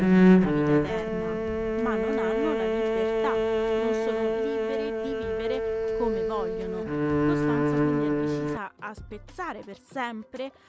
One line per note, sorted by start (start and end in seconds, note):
0.00 0.43 F#3
0.44 0.86 D3
0.87 6.86 A3
6.86 8.57 D3